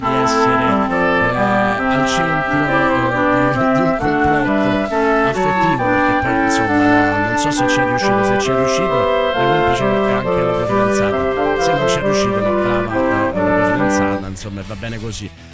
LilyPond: <<
  \new Staff \with { instrumentName = "flute" } { \time 4/4 \tempo 4 = 135 a'2 d''2 | e''2 d''8 c''8 d''4 | e''4 fis''4 e''2 | a''4 g''2 fis''4 |
a''4 g''2 e''4~ | e''4 f''4 e''4 d''4~ | d''4 e''8 f''16 g''16 f''8 e''8 d''4~ | d''4 c''4 d''4 b'4 | }
  \new Staff \with { instrumentName = "oboe" } { \time 4/4 e'2 a'4 g'4~ | g'1~ | g'4 fis'4 b'4 a'4 | cis''4 d''4 a'2~ |
a'4 g'4 b'4 c''4~ | c''1 | b'4 c''2. | b'4 g'4 a'4 g'4 | }
  \new Staff \with { instrumentName = "clarinet" } { \time 4/4 c'2. b4 | c'4. d'8 e'4 d'4 | c'4 d'2 cis'4 | fis'8 e'8 d'4 e'4 d'4~ |
d'2 g'2~ | g'4 f'4 g'4 a'4 | g'2~ g'8 a'8 g'4 | f'4 e'4 d'2 | }
  \new Staff \with { instrumentName = "bassoon" } { \time 4/4 a4. g8 f4 g4 | c2 c'4 b4 | c'4 a4 g4 a4 | fis4 b4 cis'4 d'4~ |
d'4 b4 g4 c'4 | b4 a4 g4 f4 | g4 c8 d8 e8 f8 g4~ | g4 c4 fis4 g4 | }
>>